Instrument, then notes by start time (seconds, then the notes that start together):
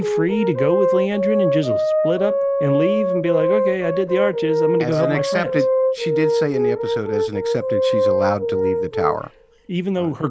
horn
0.00 G#4
0.28 A#4
0.54 C5
1.11 C#5
1.62 D#5
2.16 C#5
3.24 C5
3.79 C#5
4.07 C5
4.33 A#4
4.89 D#5
5.14 C#5
5.43 C5
5.97 A#4
6.50 G#4
6.75 A#4
7.04 A4
7.32 A#4
7.59 C5
8.38 A#4
8.92 A4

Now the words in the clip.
free to go with Liandrin and just split up and leave and be like, okay, I did the arches. I'm going to go As help an my accepted, friends. she did say in the episode, as an accepted, she's allowed to leave the tower. Even though her